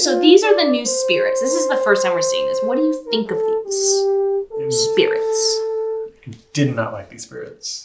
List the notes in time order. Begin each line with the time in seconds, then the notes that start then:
0.00 F4
0.42 D5
0.84 C5
3.06 A#4
3.27 A4
3.64 G4
4.50 A4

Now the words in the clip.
So these are the new spirits. This is the first time we're seeing this. What do you think of these spirits? did not like these spirits.